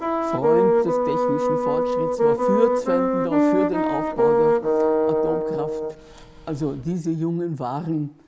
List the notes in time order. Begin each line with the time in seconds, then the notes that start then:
0.00 E4
0.41 A#3
0.85 B3
2.17 A#3
2.36 B3
2.85 C4
3.29 D4
3.71 D#4
4.16 A#3
4.62 D#3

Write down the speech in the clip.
Freund des technischen Fortschritts war für Zentendorf, für den Aufbau der Atomkraft. Also diese Jungen waren